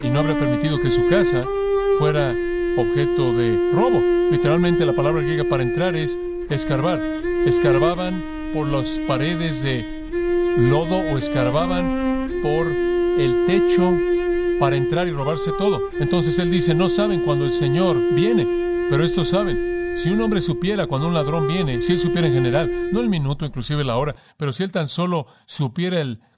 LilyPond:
\new Staff \with { instrumentName = "viola" } { \time 4/4 \tempo 4 = 83 d'4 f'4 g'4 f'4~ | f'1~ | f'4 dis'4 f'4 dis'4~ | dis'2 f'4 dis'8 d'8 |
c'4 f'2.~ | f'4 g'4 f'2~ | f'1~ | f'4 g'4 f'2 | }